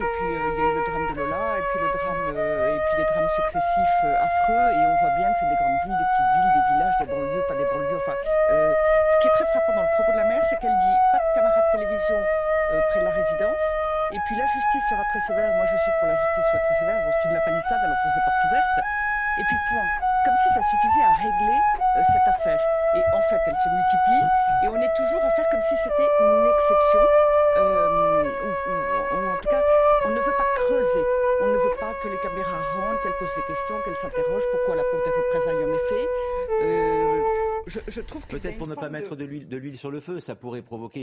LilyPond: \new Staff \with { instrumentName = "flute" } { \time 4/4 \tempo 4 = 51 ais'4 cis''4 dis''4 f''4~ | f''4 fis''4 cis''4 dis''4 | e''4 fis''8 e''8 dis''2 | gis''4 e''2 fis''4 |
gis''4 fis''8 gis''16 a''16 gis''8 fis''8 e''4 | fis''4 e''4 d''2 | cis''4 d''8 cis''8 b'4 cis''4~ | cis''4 b'2 a'4 | }